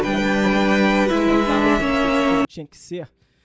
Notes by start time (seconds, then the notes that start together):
0.00 G3 D4 B4 G5
1.08 G#3 E4 E5
1.46 D4
1.79 A#3 C#4 C#5